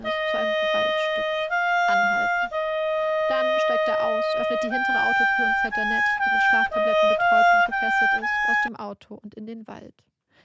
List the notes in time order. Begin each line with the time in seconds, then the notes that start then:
0.03 D#5
1.49 F5
2.50 D#5
4.70 G5
5.70 G#5
6.18 G5
6.71 D#5
7.18 F5
7.70 G5
8.20 G#5